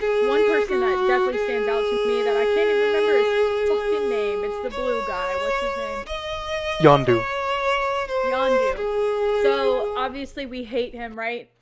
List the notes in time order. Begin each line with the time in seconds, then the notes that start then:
0.00 G#4
0.68 F#4
1.32 G#4
4.71 C#5
6.06 D#5
7.07 C#5
8.07 C5
8.76 G#4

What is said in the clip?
one person that definitely stands out to me that I can't even remember his fucking name. It's the blue guy. What's his name? Yondu. Yondu. So obviously we hate him, right?